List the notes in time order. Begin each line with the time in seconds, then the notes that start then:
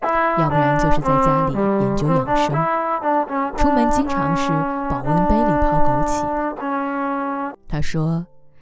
0.03 E4
0.50 D4
1.03 C4
1.52 G3
2.06 C4
2.26 D4
2.52 E4
3.01 D4
3.28 C#4
3.56 D4
4.04 C#4
5.04 D4
6.60 C#4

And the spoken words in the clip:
要不然就是在家里研究养生。出门经常是保温杯里泡枸杞的。他说，